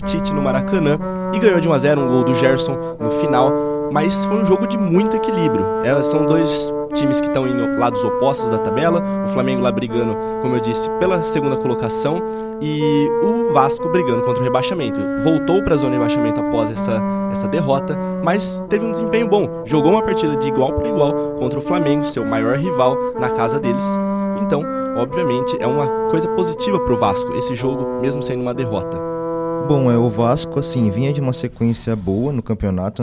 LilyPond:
\new Staff \with { instrumentName = "bassoon" } { \time 4/4 \tempo 4 = 61 g4 fis4 e4 d4 | g4 a4 d4 d'8 cis'8 | b8 a8 g4 a2~ | a4 ais4 b4 cis'4 |
d'4 g4 fis4 e4 | a4 d4 d'8 cis'8 b8 a8 | g4 c'8 b8 a4 b4 | b,4 e2. | }